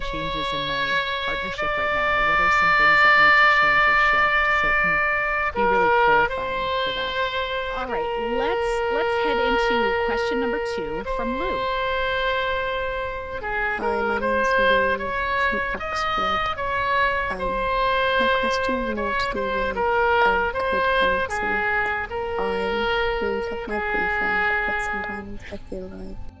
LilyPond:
\new Staff \with { instrumentName = "oboe" } { \time 4/4 \tempo 4 = 76 cis''2 d''2~ | d''2. ais'4 | c''2 ais'2~ | ais'2 c''2~ |
c''4 gis'8 ais'8 c''4 cis''4 | dis''4 cis''4 c''2 | cis''8 c''8 ais'4 c''4 gis'4 | ais'2 gis'2 | }